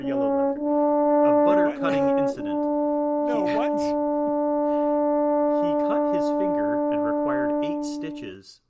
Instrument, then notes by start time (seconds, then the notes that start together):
horn
0.00 C#4
0.55 D4
1.74 C#4
2.37 D4